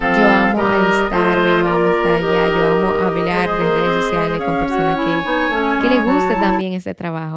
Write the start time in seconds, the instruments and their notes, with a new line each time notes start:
0.00 bassoon F3, clarinet C4, oboe A4, flute F5
0.55 bassoon G3, clarinet G4, oboe A#4, flute D#5
1.10 bassoon A3, clarinet F4, oboe C5
1.63 bassoon A#3, oboe A#4, flute D5
2.19 bassoon D#3, clarinet G4, flute D#5
3.29 bassoon G#3, clarinet G#4, oboe C5
3.59 bassoon A#3
3.84 bassoon C4
4.13 bassoon G#3
4.38 bassoon C#4, oboe C#5, flute F5
4.68 clarinet F#4, flute F#5
4.94 clarinet E4, flute G#5
5.23 bassoon B3, clarinet D#4
5.48 bassoon A3, clarinet C#4
5.78 bassoon G#3
6.04 bassoon F#3, clarinet F#4, flute A5
6.34 clarinet E4